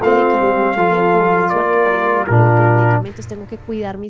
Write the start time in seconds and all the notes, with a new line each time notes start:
0.00 A3 C4 F4 F5
0.40 G3 G4
0.76 F3 F4 A4
1.49 A#3 A#4 D5
2.25 A#2 D4 F4 A#4